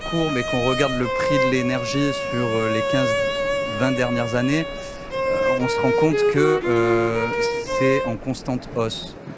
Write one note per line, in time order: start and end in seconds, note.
0.00 1.02 D#5
1.03 1.53 C5
1.53 5.09 C#5
5.10 5.59 C5
5.59 6.10 A#4
6.11 6.35 G#4
6.35 6.61 F#4
6.62 7.13 F4
7.13 7.64 A#4
7.66 8.17 C5